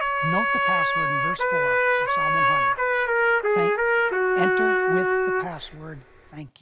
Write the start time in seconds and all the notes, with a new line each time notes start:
0.00 C#5
1.39 B4
2.06 C#5
2.77 B4
3.07 A#4
3.43 G#4
3.77 A#4
4.11 F#4